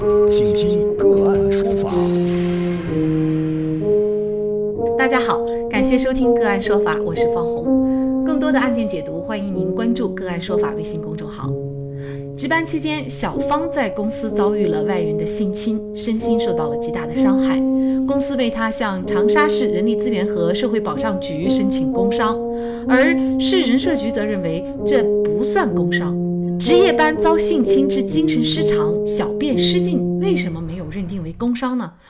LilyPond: \new Staff \with { instrumentName = "tuba" } { \time 4/4 \tempo 4 = 63 gis4 g4 f4 dis4 | gis4 ais4 c'8 ais8 gis8 ais8 | c'4 cis'4 fis4 gis4 | cis2 cis'4 gis4~ |
gis4 ais4 c'4 cis'4 | gis2 cis'8 c'8 ais4 | c'4 cis'4 gis4 f4 | ais8 gis8 g8 dis8 gis4 f4 | }